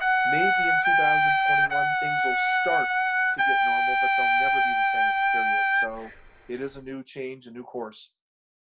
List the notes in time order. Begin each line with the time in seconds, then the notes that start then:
0.00 F#5
0.84 G5
1.70 F#5
3.38 G5